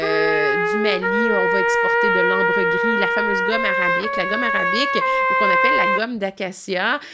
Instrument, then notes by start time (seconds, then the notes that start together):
trumpet
0.01 G#4
1.01 A#4
3.51 C5
4.03 C#5
5.00 C5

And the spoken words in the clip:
du Mali. On va exporter de l'ambre gris, la fameuse gomme arabique. La gomme arabique arabique ou qu'on appelle la gomme d'acacia.